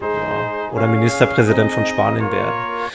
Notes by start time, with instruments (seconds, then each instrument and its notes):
0.00 tuba G#3, trombone D#4, horn G#4, trumpet C5
0.71 tuba C#4, trombone C#4, trumpet F5
1.46 tuba C4, trombone D#4, trumpet D#5
2.16 tuba A#3, trombone F4, horn A#4, trumpet C#5